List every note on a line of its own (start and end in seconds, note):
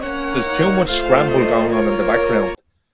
0.00 0.86 A#3
0.00 0.43 C#4
0.00 0.85 C#5
0.00 0.86 F#5
0.45 0.88 D#4
0.85 1.71 A3
0.85 2.55 F4
0.85 1.70 C5
0.85 1.29 F5
1.29 1.71 D#5
1.71 2.55 A#3
1.71 2.55 A#4
1.71 2.55 C#5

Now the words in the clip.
there's too much scramble going on in the background